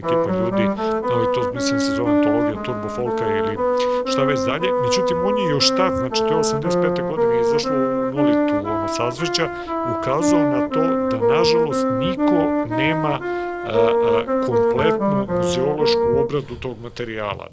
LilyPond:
\new Staff \with { instrumentName = "bassoon" } { \time 4/4 \tempo 4 = 118 e8 fis8 g8 a8 b4 cis'4 | d'4 gis4 a4 b4 | c'4 b2 c'4 | a4 f4 ais4 c'4 |
d'4 e'4 f'4 e'4 | d'4 c'4 ais4 c'4 | d'4 dis'4 f'4 ais4 | c'8 ais8 a8 g8 f4 ais4 | }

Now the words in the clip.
ekipa ljudi, ovaj, to mislim se zove antologija Turbo Folka ili šta već dalje, međutim, on je još tad, znači to je 85. godine izašlo u Nolitu, ono, sazveđa, ukazao na to da, nažalost, niko nema a, a, kompletnu muzeološku obradu tog materijala,